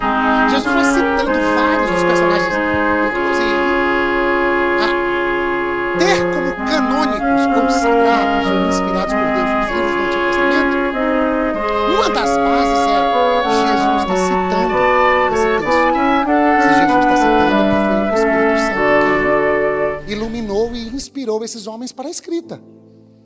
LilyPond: <<
  \new Staff \with { instrumentName = "flute" } { \time 4/4 \tempo 4 = 96 gis'4. ais'8 c''4 cis''4 | c''4 cis''2.~ | cis''2~ cis''8 dis''4 f''8~ | f''4. dis''2 cis''8~ |
cis''4. dis''2 f''8~ | f''4. fis''4 a''4.~ | a''4 gis''4 fis''2 | e''2 d''2 | }
  \new Staff \with { instrumentName = "oboe" } { \time 4/4 dis'4 f'8 g'8 gis'2~ | gis'1~ | gis'1~ | gis'8 ais'2 gis'4.~ |
gis'2~ gis'8 c''4 cis''8~ | cis''2.~ cis''8 d''8~ | d''8 cis''8 d''8 e''8 a'4 b'4~ | b'4 a'2. | }
  \new Staff \with { instrumentName = "clarinet" } { \time 4/4 c'4 cis'4 dis'4 f'4 | dis'4 f'2.~ | f'2~ f'8 c'4 cis'8~ | cis'2~ cis'8 c'4 f'8~ |
f'4. dis'4 gis'4.~ | gis'4. cis'4 fis'4.~ | fis'4 e'4 d'2~ | d'4 cis'4 fis'2 | }
  \new Staff \with { instrumentName = "bassoon" } { \time 4/4 gis4 cis4 gis4 f4 | gis4 cis2.~ | cis4. f4 gis4 cis'8 | c'8 ais8 gis8 fis4 gis4 cis8~ |
cis8 cis'4 c'4 gis4 cis'8~ | cis'4 b8 a8 gis8 fis4 b8~ | b8 a8 b8 cis'8 d'8 cis'8 b8 a8 | g4 a4 d2 | }
>>